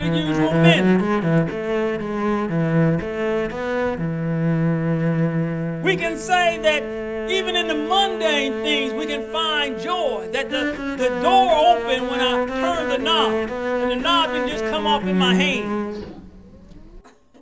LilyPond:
\new Staff \with { instrumentName = "cello" } { \time 4/4 \tempo 4 = 120 e8 dis8 e8 fis8 gis8 e8 a4 | gis4 e4 a4 b4 | e1 | a1~ |
a1~ | a4 d'8 cis'8 b4 ais4 | b4 c'8 b8 a4 b4 | cis'8 b8 a8 gis8 fis4 gis4 | }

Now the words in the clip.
the usual minute. We can say that even in the mundane things, we can find joy. That the, the door opened when I turned the knob, and the knob didn't just come off in my hand.